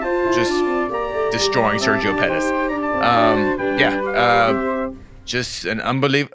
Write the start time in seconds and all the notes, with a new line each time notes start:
0.00 F4 C5 A5
0.25 E4
0.45 D4 D5
0.66 C4
0.89 A#3 G4 A#5
1.12 A3
1.39 G3
1.79 C4 E5 A5
2.04 D4 D5
2.26 D#4 C5 G5
2.68 D4 D5 A#5
2.81 A5
2.93 C4
3.13 D4 F#4
3.35 C5
3.56 G3 D4 B4 G5
4.02 G4 F5
4.46 C4 C5 E5